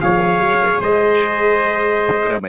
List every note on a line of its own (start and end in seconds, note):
0.00 0.38 F3
0.00 2.39 G#4
0.00 0.80 C#5
0.00 0.80 F5
0.38 0.78 F#3
0.80 2.39 G#3
0.80 2.39 C5
0.80 2.39 D#5